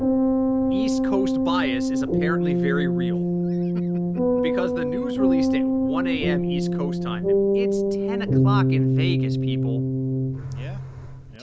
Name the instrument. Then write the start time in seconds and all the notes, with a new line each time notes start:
tuba
0.00 C4
2.10 F3
4.16 B3
5.16 C4
6.21 F3
7.22 G3
8.29 C3